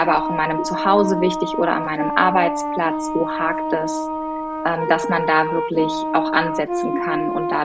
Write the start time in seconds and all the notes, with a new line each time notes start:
0.00 D#4
1.91 D4
2.81 D#4
4.76 A#4
5.71 D#4
6.64 F4